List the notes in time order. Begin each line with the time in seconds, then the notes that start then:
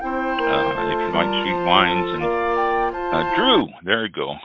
0.00 C4 E4 C5 G5
0.37 A#3
0.75 A3 F4 A5
1.10 G3 A#4
1.45 F3 C5
1.85 A4
2.19 A#3 D5 F5
2.55 G5
2.92 F4 C5 A5
3.27 E4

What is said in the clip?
uh, if you like sweet wines and uh, Drew, there you go.